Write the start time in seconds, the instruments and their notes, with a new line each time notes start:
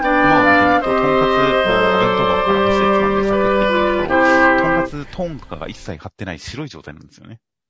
0.00 bassoon B3, clarinet D4, oboe D5, flute G5
0.43 flute F5
0.80 bassoon C4, clarinet G4, oboe C5, flute D#5
1.63 bassoon F#3, clarinet A4
2.03 flute D5
2.45 bassoon G3, clarinet G4
3.31 oboe B4
3.68 clarinet F4
4.06 bassoon C3, clarinet E4, oboe G4, flute C5